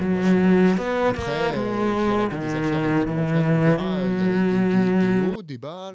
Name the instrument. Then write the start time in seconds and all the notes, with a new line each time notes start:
cello
0.00 F#3
0.77 B3
1.15 A#3
1.54 G#3
2.31 D#3
3.07 E3
3.79 F#3